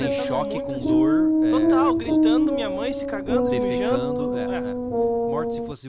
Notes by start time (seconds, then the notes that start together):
0.00 C#4
0.84 D#4
1.60 E4
2.07 D#4
2.45 C#4
3.28 B3
4.91 A#3